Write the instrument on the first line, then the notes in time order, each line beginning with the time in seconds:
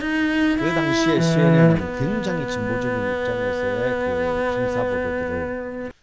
cello
0.00 D#4
0.58 E4
1.17 E3
1.79 B3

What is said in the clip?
그 당시에 CNN은 굉장히 진보적인 입장에서의 그 탐사 보도들을